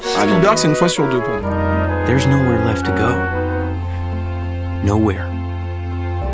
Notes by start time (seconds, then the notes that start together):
0.00 A#3 F#4 C#5 F#5
0.25 E5
0.45 B3 B4 D#5
0.93 E4 G4 A#4 C#5
1.18 G#4
1.41 G3 D#4 A#4 D#5
1.87 G#3 G#4 B4
2.13 F#3
2.34 F3 C#4
2.81 F#3 F#4 A#4
3.28 B2 D#4 B4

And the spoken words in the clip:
Ah non, non, Spielberg, non. c'est une fois sur deux pour moi. There's nowhere left to go. Nowhere.